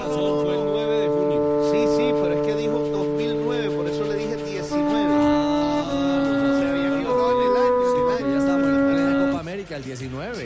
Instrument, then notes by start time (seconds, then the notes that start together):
bassoon
0.00 D3
4.68 D4
5.85 C#4
7.04 B3
8.18 C#4